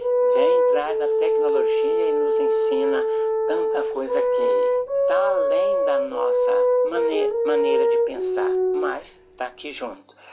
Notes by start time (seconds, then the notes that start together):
0.00 B4
0.85 A4
4.06 B4
4.87 C#5
6.11 B4
6.93 A#4
7.12 G#4
7.30 A#4
8.15 F#4